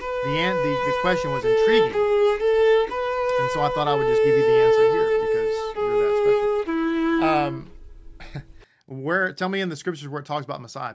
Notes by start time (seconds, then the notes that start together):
0.00 B4
1.42 A4
1.92 G#4
2.39 A4
2.89 B4
3.84 A4
5.74 G#4
6.65 E4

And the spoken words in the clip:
the the the question was intriguing, and so I thought I would just give you the answer here because you're that special. Um, where tell me in the scriptures where it talks about Messiah.